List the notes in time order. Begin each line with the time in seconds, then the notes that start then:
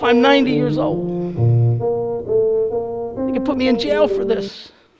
0.01 A#3
0.46 D3
0.67 D#3
0.90 F3
1.37 A#2
1.79 A#3
2.26 A3
2.70 A#3
3.16 C4
3.65 A#3
3.84 G#3
4.06 G3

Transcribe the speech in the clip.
I'm 90 years old. They could put me in jail for this.